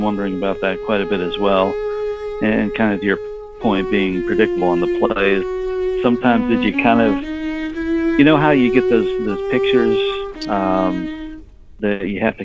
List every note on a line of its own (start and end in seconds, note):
0.00 3.61 G#4
3.61 4.11 F#4
4.11 5.15 F4
5.19 6.22 F#4
6.22 6.72 B3
6.72 7.22 C#4
7.22 7.74 D#4
7.74 8.25 E4
8.28 9.28 F#4
9.28 10.32 G4
10.34 11.38 D#4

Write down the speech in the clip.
wondering about that quite a bit as well. And kind of your point being predictable on the plays. Sometimes did you kind of, you know how you get those those pictures um, that you have to